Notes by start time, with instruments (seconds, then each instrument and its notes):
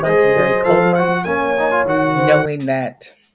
0.00 tuba G#3, horn C5, trumpet D#5
0.07 trombone G#4
0.36 tuba F#3
0.64 tuba F3, trombone A4, trumpet F5
0.94 trombone F#4, trumpet F#5
1.24 tuba A#3, trombone C#4, horn C#5, trumpet G#5
1.58 trombone D#4
1.70 trombone F4
1.84 tuba D#3, trombone F#4, trumpet F#5
2.15 horn C5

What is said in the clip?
months and very cold months, knowing that